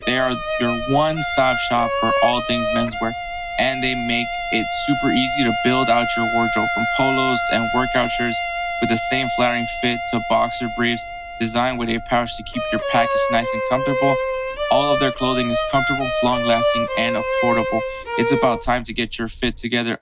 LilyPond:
\new Staff \with { instrumentName = "violin" } { \time 4/4 \tempo 4 = 103 dis''2 f''4 cis''4 | dis''4 f''2.~ | f''1~ | f''1~ |
f''1~ | f''4. dis''8 cis''4 c''4~ | c''4 d''4 dis''4 f''8 dis''8 | d''4 c''2 ais'4 | }